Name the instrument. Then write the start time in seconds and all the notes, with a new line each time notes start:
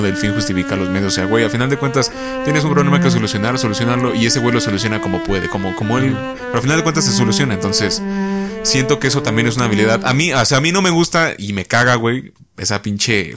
cello
0.00 D4
0.50 C#4
1.02 D4
1.59 A#3
2.12 C4
2.65 F3
3.20 C4
4.25 D4
4.77 E4
5.29 F4
5.56 E4
5.82 D4
6.10 C4
6.38 B3
6.65 A3
6.92 G3
7.45 A3
7.96 G3
8.48 A3
9.01 D3
9.58 G3